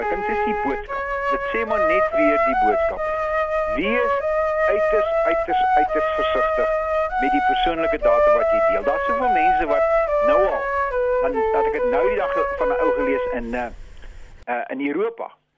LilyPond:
\new Staff \with { instrumentName = "flute" } { \time 4/4 \tempo 4 = 143 gis'2 cis''2 | dis''4 e''4 fis''8 e''8 dis''4~ | dis''4 cis''4 dis''2 | e''4 fis''4 dis''2~ |
dis''4 fis''4. e''8 d''4 | e''4 cis''4 fis''4 e''4 | d''4 cis''4 b'4 a'4 | b'4 cis''4 b'2 | }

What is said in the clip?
Ek dink dis die boodskap. Dit sê maar net weer die boodskap. Wees uiters uiters uiters versigtig met die persoonlike data wat jy deel. Daar's soveel mense wat nou al dan dat ek dit nou die dag van 'n ou gelees in uh, uh in Europa